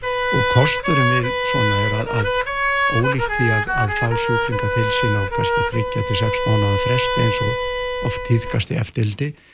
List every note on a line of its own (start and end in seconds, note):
0.02 0.83 B4
0.83 1.22 C#5
1.22 2.04 B4
2.06 2.23 A#4
2.23 2.44 B4
2.45 3.03 C#5
3.03 3.13 B4
3.18 3.28 A#4
3.28 3.67 G#4
3.67 3.87 F#4
3.87 4.08 G#4
4.10 4.50 A#4
4.50 5.30 B4
5.30 5.71 A#4
5.72 8.58 B4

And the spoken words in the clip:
Og kosturum við svona er að, að ólíkt því að, að fá sjúklinga til sín á kannski 3-6 mánuða fresti eins og oft tíðkast í eftirldi,